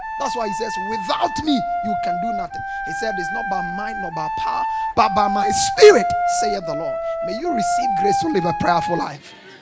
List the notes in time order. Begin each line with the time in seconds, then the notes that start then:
0.00 A5
1.45 F5
2.49 G5
4.10 A5
4.95 G5
5.75 F5
6.59 E5
7.43 F5
7.81 G5
8.22 G#5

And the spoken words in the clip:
That's why he says, without me, you can do nothing. He said, it's not by might nor by power, but by my spirit, saith the Lord. May you receive grace to live a prayerful life.